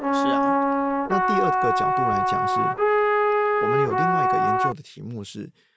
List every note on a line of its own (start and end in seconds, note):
0.00 1.10 C#4
1.10 2.76 F#4
2.78 3.89 G#4
3.89 4.72 F#4